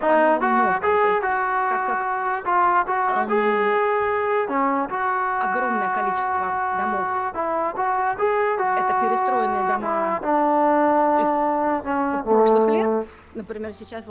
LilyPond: \new Staff \with { instrumentName = "trombone" } { \time 4/4 \tempo 4 = 147 dis'4 fis'4 gis'4 fis'4~ | fis'2 f'4 fis'4 | gis'2. cis'4 | fis'1~ |
fis'2 e'4 fis'4 | gis'4 fis'2. | e'4 d'2.~ | d'4 cis'4 a2 | }